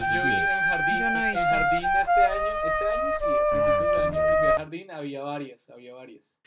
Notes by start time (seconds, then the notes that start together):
0.00 G5
1.34 F5
1.82 G5
2.06 F5
2.28 D#5
3.20 D5
4.12 D#5